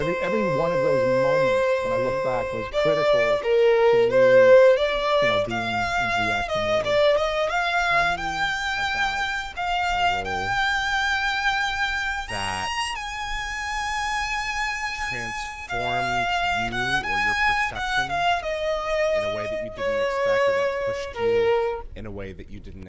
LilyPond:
\new Staff \with { instrumentName = "violin" } { \time 4/4 \tempo 4 = 88 c''1 | d''4 ais'4 c''4 d''4 | f''4. dis''8 d''8 dis''8 f''4 | g''2 f''4 g''4~ |
g''2 ais''4 gis''4~ | gis''2. f''4~ | f''8 fis''8 gis''4 fis''8 f''8 dis''4~ | dis''4 cis''2 ais'4 | }